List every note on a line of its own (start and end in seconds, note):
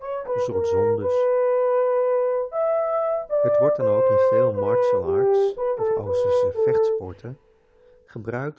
0.00 0.25 C#5
0.25 0.51 B4
0.51 1.01 A#4
1.01 2.51 B4
2.51 3.27 E5
3.29 3.79 D5
3.79 4.54 C5
4.54 5.04 B4
5.04 5.54 G4
5.56 5.78 B4
5.78 6.03 A4
6.05 6.55 B4
6.55 7.05 A4